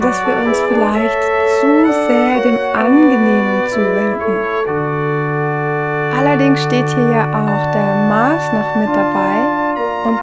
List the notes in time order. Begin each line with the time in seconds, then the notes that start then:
0.00 F#3 F#4 B4 D5
0.23 A4
0.45 B3 E4 G#4
0.72 D4
0.93 A3 A4 C#5 E5
1.84 D4 D5 F#5
2.32 A#3 F#4 C#5
2.76 B3 B4 D5
3.71 G#3 E4
4.19 A3 A4 C#5
4.65 D3 F#4 D5
7.45 D5 A5
8.84 D4 F4
9.75 A#3 A#5